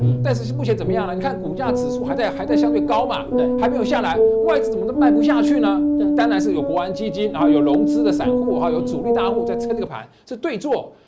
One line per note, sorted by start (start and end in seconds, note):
0.00 0.82 B2
0.84 1.65 F#3
1.65 2.05 B3
2.05 2.47 C#4
2.47 2.85 D4
2.85 3.27 C#4
3.31 4.13 B3
4.14 4.94 A3
4.94 6.58 D4
6.58 7.38 C#4
7.38 8.20 D4
8.23 9.03 B3
9.03 9.85 A#3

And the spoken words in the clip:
嗯，但是目前怎么样呢？你看股价指数还在还在相对高嘛？对，还没有下来，外资怎么都卖不下去呢？对，当然是有国安基金，然后有融资的散户，哈，有主力大户在撑这个盘，是对做。